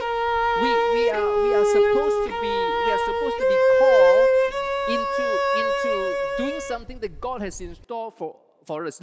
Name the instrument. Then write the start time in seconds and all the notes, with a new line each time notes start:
violin
0.00 A#4
1.14 G#4
2.30 A#4
3.39 C5
4.51 C#5